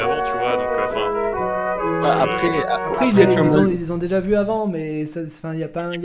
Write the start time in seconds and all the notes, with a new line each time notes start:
0.00 A#3 F#4 C#5 F#5
0.45 B3 B4 D#5
0.67 A#3
0.90 G#3 E4 E5
1.13 A#4
1.32 F#3 F#4 B4 D#5
1.78 E3 G#4 C#5
2.24 F#3 F#4
2.66 A#4
2.92 E4
3.12 B2 D#4 F#4 B4